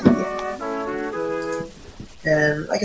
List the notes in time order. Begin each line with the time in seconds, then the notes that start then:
0.00 F#3 A3 F#4 D5
0.29 G#3 B3
0.58 A3 C#4 E4 C#5
0.85 D4 F#4
1.12 E3 E4 G#4 B4